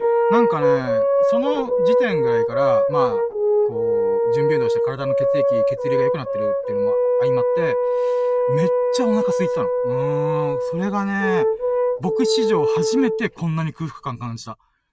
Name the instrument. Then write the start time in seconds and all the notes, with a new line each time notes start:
horn
0.00 A#4
0.59 B4
0.84 C#5
1.44 B4
1.55 A#4
1.67 B4
2.09 A#4
2.50 C#5
2.90 B4
3.09 A#4
3.31 G#4
3.71 A#4
4.97 C#5
5.77 B4
6.22 C#5
6.63 B4
11.19 A4
11.59 B4
12.04 A4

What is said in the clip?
なんかね、その時点ぐらいから、まあ、こう、準備運動して体の血液、血流が良くなってるっていうのも相まって、めっちゃお腹空いてたの。うーん、それがね、僕史上初めてこんなに空腹感感じた。